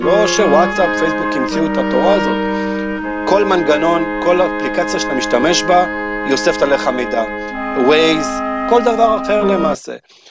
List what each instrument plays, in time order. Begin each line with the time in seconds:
0.00 bassoon F3, clarinet F4, oboe G#4, flute C#5
0.37 bassoon G3
0.73 bassoon G#3, clarinet D#4, flute C5
1.49 bassoon G3, flute A#4, oboe A#4
3.01 bassoon G#3, oboe G#4, flute C5
7.50 clarinet C4, flute D#5
9.38 bassoon G3, oboe A#4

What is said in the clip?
לא שוואטסאפ, פייסבוק המציאו את התורה הזאת. כל מנגנון, כל אפליקציה שאתה משתמש בה, היא אוספת עליך מידע. Waze, כל דבר אחר למעשה.